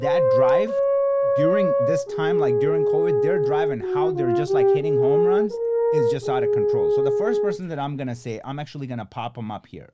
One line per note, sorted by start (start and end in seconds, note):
0.00 0.66 C5
0.66 2.04 C#5
2.06 3.79 G#4
3.79 4.14 F#4
4.14 4.45 F4
4.45 4.79 G4
4.79 5.48 G#4
5.50 6.18 A#4
6.21 7.59 G#4